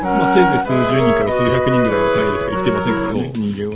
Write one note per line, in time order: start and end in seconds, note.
0.00 0.62 F#3
0.00 0.64 C#4
0.00 0.64 A#4
0.00 0.65 F#5
0.64 0.97 G#3
0.64 1.27 G#4
0.64 0.92 B4
0.64 1.27 E5
0.92 1.24 A#3
0.92 1.23 C#5
1.24 1.87 B3
1.24 1.88 F#4
1.24 1.57 D#5
1.24 1.88 D#5
1.60 2.50 B4
1.88 2.51 E3
1.88 2.50 G#4
1.88 3.12 C#5
2.50 3.12 F#3
2.50 2.82 F#4
2.50 3.12 A#4
2.84 3.12 E4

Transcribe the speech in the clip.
まあせいぜい数十人から数百人ぐらいの単位でしか生きてませんからね人間は。